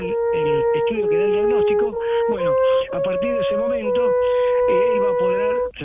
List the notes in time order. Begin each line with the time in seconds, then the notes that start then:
0.00 A#4
0.94 G#4
1.92 A#4
2.37 C5
2.87 C#5
3.82 B4